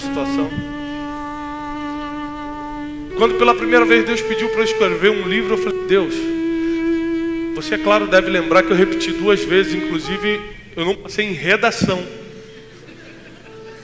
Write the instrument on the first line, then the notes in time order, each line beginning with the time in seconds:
viola
0.00 C#4
0.49 D4
3.10 F#4
3.60 E4
4.06 A4
5.02 F#4
5.96 E4
7.61 D#4
8.11 E4
9.52 D#4
10.03 G#4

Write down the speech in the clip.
situação. Quando pela primeira vez Deus pediu para eu escrever um livro, eu falei, Deus, você é claro deve lembrar que eu repeti duas vezes, inclusive eu não passei em redação.